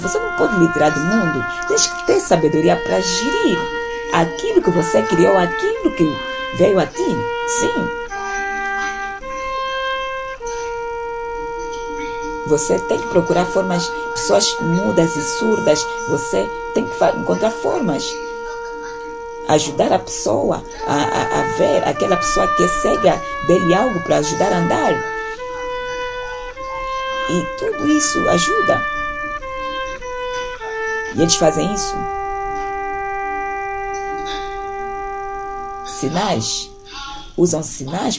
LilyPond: \new Staff \with { instrumentName = "oboe" } { \time 4/4 \tempo 4 = 52 f'2 ais'2 | a'4 c''4 ais'4 g'4 | c''4 ais'2.~ | ais'1~ |
ais'2 a'4 d''4 | cis''4 a'4 b'4 c''4 | d''4. c''8 b'8 a'8 g'4~ | g'1 | }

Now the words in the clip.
você não pode lhe tirar do mundo. Tens que ter sabedoria para gerir aquilo que você criou, aquilo que veio a ti. Sim. Você tem que procurar formas, pessoas mudas e surdas, você tem que encontrar formas. Ajudar a pessoa a, a, a ver, aquela pessoa que é cega, dele algo para ajudar a andar. E tudo isso ajuda. E eles fazem isso. Sinais. Usam sinais